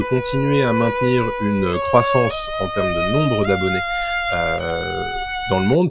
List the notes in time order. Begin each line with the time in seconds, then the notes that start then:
0.00 B4
1.73 C#5
2.30 D#5
3.44 F5
4.59 F#5